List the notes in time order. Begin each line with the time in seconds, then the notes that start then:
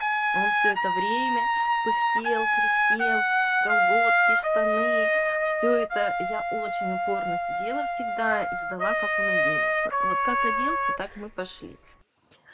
0.00 G#5
0.75 A#5
2.23 G#5
2.98 F#5
3.69 F5
4.43 D#5
5.89 F5
8.79 D#5
9.91 C#5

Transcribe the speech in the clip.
Он все это время пыхтел, кряхтел, колготки, штаны. Все это я очень упорно сидела всегда и ждала, как он оденется. Вот как оделся, так мы пошли.